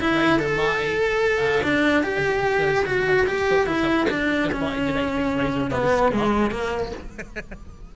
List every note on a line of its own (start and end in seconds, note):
0.00 0.39 E4
0.39 1.61 A4
1.63 2.03 D4
2.03 2.84 G4
2.85 3.26 F#4
3.26 3.66 G4
3.66 4.07 E4
4.09 4.50 D4
4.52 5.71 C#4
5.71 6.11 B3
6.11 6.50 G#3
6.50 6.91 A#3